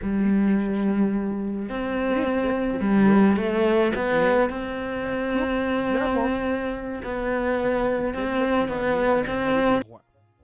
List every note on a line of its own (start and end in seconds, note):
0.02 1.69 G3
1.69 2.80 C4
2.80 3.36 G3
3.36 3.92 A3
3.95 4.49 B3
4.49 7.01 C4
7.03 8.14 B3
8.14 8.68 C4
8.68 9.24 B3
9.27 9.82 C4